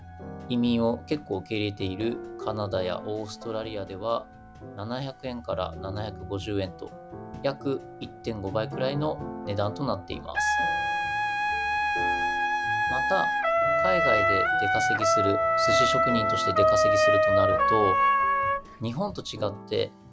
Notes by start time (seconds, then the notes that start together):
0.00 F#5
10.34 G#5
13.43 E5
14.45 F#5
15.00 E5
16.55 D#5
17.58 C#5